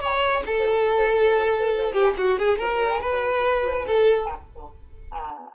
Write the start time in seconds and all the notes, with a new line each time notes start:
0.00 C#5
0.46 A4
1.92 G4
2.17 F#4
2.38 G#4
2.58 A#4
3.00 B4
3.86 A4